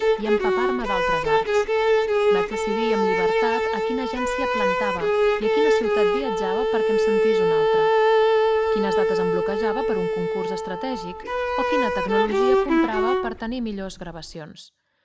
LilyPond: \new Staff \with { instrumentName = "violin" } { \time 4/4 \tempo 4 = 144 a'8 gis'8 fis'4 b'4 a'8 gis'8 | a'4 gis'4 a'2~ | a'2 b'2 | gis'4 a'4 gis'4 a'4~ |
a'1~ | a'1~ | a'2. b'4~ | b'4 a'8 g'4 e'8 fis'4 | }